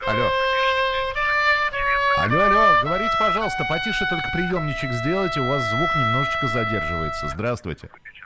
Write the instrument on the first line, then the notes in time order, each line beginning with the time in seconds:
oboe
0.02 C5
1.14 D5
1.71 C#5
2.29 D5
2.85 E5
3.41 F#5
4.54 E5